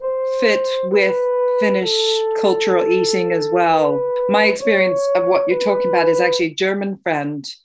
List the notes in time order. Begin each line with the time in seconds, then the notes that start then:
0.00 C5
0.91 B4
1.82 A4
3.68 B4
4.59 C#5
5.50 B4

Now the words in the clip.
fit with Finnish cultural eating as well. My experience of what you're talking about is actually a German friend